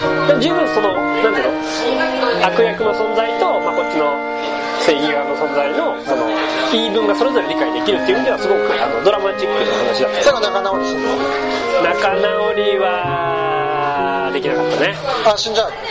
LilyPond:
<<
  \new Staff \with { instrumentName = "trumpet" } { \time 4/4 \tempo 4 = 129 ais'4 dis''4 f''4 g''4~ | g''4 gis''4 f''2~ | f''1~ | f''4 g''4. gis''8 ais''4~ |
ais''4 gis''4 fis''4 f''8 dis''8~ | dis''2 cis''4 dis''4 | f''2 dis''2 | cis''2 ais'4 b'4 | }
  \new Staff \with { instrumentName = "horn" } { \time 4/4 fis'4 ais'2. | c''2 ais'2~ | ais'1~ | ais'1 |
dis''2 c''4 cis''4 | c''2 ais'4 gis'4~ | gis'4 cis''4.~ cis''16 ais'16 c''4 | gis'2 fis'2 | }
  \new Staff \with { instrumentName = "trombone" } { \time 4/4 dis'4 fis'4 f'4 dis'4~ | dis'2 d'2~ | d'1~ | d'4 dis'2 f'4 |
fis'4 dis'4 gis'2~ | gis'2 f'8 fis'8 f'8 dis'8 | cis'8 dis'8 f'4 ais'4 gis'8 fis'8 | f'2 cis'4 b4 | }
  \new Staff \with { instrumentName = "tuba" } { \time 4/4 dis4 dis'4 d'4 dis'4 | c'4 f4 ais2~ | ais1~ | ais4 dis'2 d'4 |
dis'4 c'4 gis4 cis'4 | gis2 ais4 c'4 | cis'8 c'8 ais8 gis8 fis4 gis4 | cis2 fis4 dis4 | }
>>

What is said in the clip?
十分そのなんていうの？悪役の存在と、まあ、こっちの正義側の存在のその言い分がそれぞれ理解できるっていう意味ではすごくあのドラマチックな話だった最後仲直りすんの？仲直りはできなかったね。あ死んじゃうの？